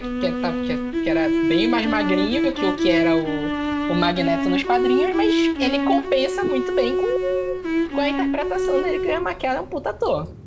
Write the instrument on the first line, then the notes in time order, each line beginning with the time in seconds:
viola
0.00 B3
0.93 E4
1.83 D4
2.31 E4
2.55 D4
2.77 E4
3.25 D4
4.15 C#4
4.64 F#4
5.12 E4
5.55 C#4
6.03 F#4
7.64 E4
7.90 C#4
8.38 F#4